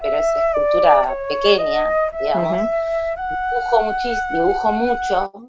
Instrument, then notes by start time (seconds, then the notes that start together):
flute
0.00 E5
0.53 D5
1.07 C#5
1.57 D#5
2.11 E5
3.15 F#5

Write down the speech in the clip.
pero es escultura pequeña, digamos. Uh -huh. Dibujo, muchis, dibujo mucho,